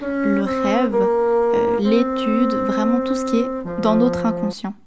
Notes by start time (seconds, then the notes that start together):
0.00 C#4
0.44 C4
0.91 A#3
1.82 C4
3.64 F3